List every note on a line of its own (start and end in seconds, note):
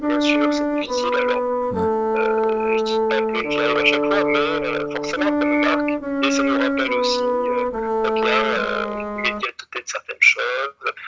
0.00 0.86 D4
0.87 1.73 B3
1.73 3.42 A3
3.42 5.14 D3
5.15 6.00 D4
6.00 6.85 C#4
6.85 7.71 B3
7.72 8.55 A3
8.55 9.41 G#3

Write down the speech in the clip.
Bien sûr, c'est difficile. Alors, ouais. je dis pas que j'y arrive à chaque fois, mais forcément, ça nous marque. Et ça nous rappelle aussi euh, bien euh, l'immédiateté de certaines choses.